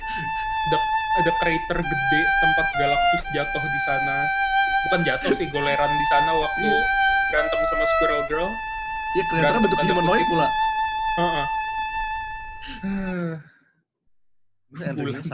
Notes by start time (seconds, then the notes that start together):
0.00 A5
1.83 G5
2.73 F5
3.23 G5
5.53 A5
6.42 G5
7.36 E5
8.32 A5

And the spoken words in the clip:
Ada, ada crater gede tempat Galactus jatuh di sana. Bukan jatuh sih, goleran di sana waktu Iya. Berantem sama Squirrel Girl. Iya kelihatannya Berantem bentuk humanoid pula. Heeh. Ini energinya Bulan.